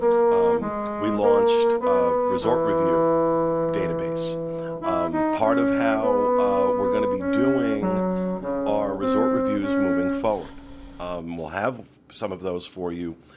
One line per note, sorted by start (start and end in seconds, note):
0.00 0.60 A#3
0.60 1.20 G#3
1.22 1.79 A#3
1.79 2.39 B3
2.41 4.80 E3
4.80 5.10 E4
5.12 5.41 D#4
5.41 5.99 C#4
5.99 7.18 B3
7.18 7.78 C#4
7.81 8.40 F#3
8.40 8.99 C#3
8.99 9.59 C4
9.61 10.21 C#4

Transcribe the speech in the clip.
um, we launched a resort review database. Um, part of how uh, we're going to be doing our resort reviews moving forward. Um, we'll have some of those for you